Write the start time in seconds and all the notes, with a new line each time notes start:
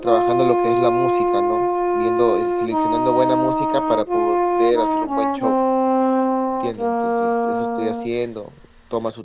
0.00 F4
2.68 D#4
4.04 F4
4.72 D#4
5.05 C#4
5.37 C4
6.75 A#3